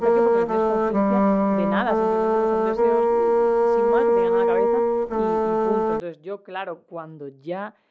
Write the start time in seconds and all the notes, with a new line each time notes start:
0.00 A#3
0.47 A3
0.92 G3
1.85 A3
2.75 A#3
5.09 A3